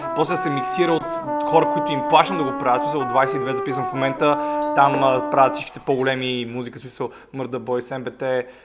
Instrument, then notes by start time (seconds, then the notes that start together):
trombone
0.00 E4
0.27 F#4
1.00 E4
1.24 D4
2.23 C#4
2.72 D4
2.99 F#4
3.23 G4
3.69 F#4
3.93 E4
4.17 D4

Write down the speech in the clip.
после да се миксира от хора, които им плащам да го правят, смисъл от 22 записвам в момента, там правят всичките по-големи музика, в смисъл Murder Boys, MBT,